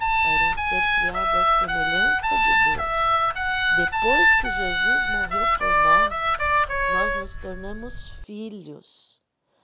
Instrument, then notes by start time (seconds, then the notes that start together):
oboe
0.00 A5
0.57 G#5
1.13 E5
1.67 F#5
2.22 A5
2.78 E5
3.35 F#5
3.92 A5
4.44 F#5
5.30 E5
5.60 D5
6.10 E5
6.38 D5
6.68 C#5